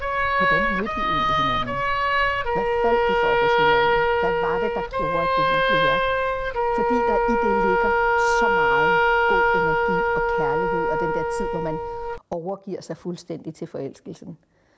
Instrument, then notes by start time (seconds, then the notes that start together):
oboe
0.00 C#5
0.85 D#5
1.65 C#5
2.44 A#4
4.92 C5
6.54 A#4